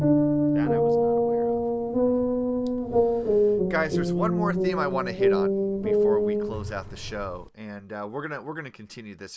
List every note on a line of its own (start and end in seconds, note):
0.00 0.65 D4
0.66 1.93 A#3
1.93 2.90 B3
2.92 3.24 A#3
3.25 3.57 G#3
3.57 3.89 F#3
3.92 4.54 F3
4.54 5.18 F#3
5.18 5.82 G3
5.83 6.48 G#3